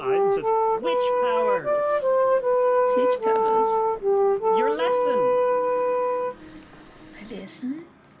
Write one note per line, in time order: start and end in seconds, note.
0.00 0.39 G4
0.39 0.79 A4
0.81 1.61 B4
1.62 2.01 D5
2.01 2.40 C5
2.40 3.17 B4
3.17 3.97 A4
3.99 4.38 G4
4.38 4.76 A4
4.76 6.36 B4